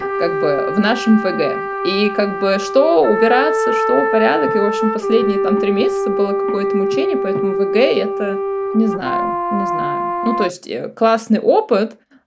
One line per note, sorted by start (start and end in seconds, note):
0.00 2.99 G4
3.03 5.00 A4
5.00 9.00 G4
9.00 10.50 F4